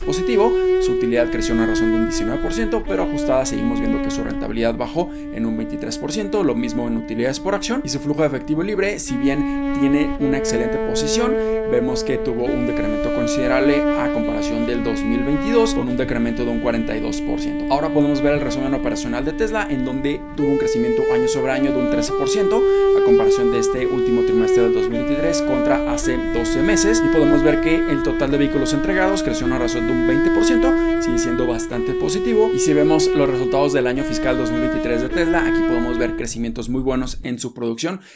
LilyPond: \new Staff \with { instrumentName = "viola" } { \time 4/4 \tempo 4 = 53 fis'4 e'4. d'8 cis'4 | d'1 | cis'4 a2 d'4~ | d'4 cis'4 d'2~ |
d'2 a'4 d'8 g'8~ | g'4 fis'4 d'4 e'4~ | e'4 dis'4 e'2 | fis'2 dis'4 e'4 | }